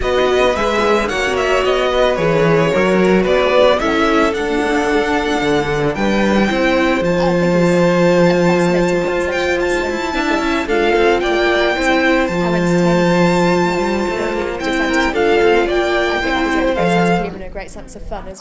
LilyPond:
<<
  \new Staff \with { instrumentName = "violin" } { \time 4/4 \tempo 4 = 111 dis''4 e''4 fis''8 e''8 dis''4 | cis''2 d''4 e''4 | fis''2. g''4~ | g''4 a''2.~ |
a''4~ a''16 g''8 a''2 f''16~ | f''8. g''2 a''4~ a''16~ | a''2. g''4 | f''4 g''2 f''4 | }
  \new Staff \with { instrumentName = "violin" } { \time 4/4 b'2 cis''4. b'8~ | b'4 ais'4 b'4 a'4~ | a'2. b'4 | c''1~ |
c''2~ c''8. e''4 a'16~ | a'8. d''4 c''2~ c''16~ | c''2.~ c''8 ais'8 | a'4 d''4 c''2 | }
  \new Staff \with { instrumentName = "viola" } { \time 4/4 fis'4 gis'4 fis'2 | gis'4 fis'2 e'4 | d'1 | e'4 f'2.~ |
f'2~ f'8. e'4 f'16~ | f'4.~ f'16 e'4 f'4~ f'16~ | f'2. e'4 | f'2 e'4 a'4 | }
  \new Staff \with { instrumentName = "cello" } { \time 4/4 b4 gis4 ais4 b4 | e4 fis4 b4 cis'4 | d'2 d4 g4 | c'4 f2.~ |
f8. f'4. e'8 d'8 cis'8 d'16~ | d'16 c'8 ais4 c'4 f4~ f16~ | f4. g8 a8 ais8 c'4 | d'8 c'8 ais4 c'4 f4 | }
>>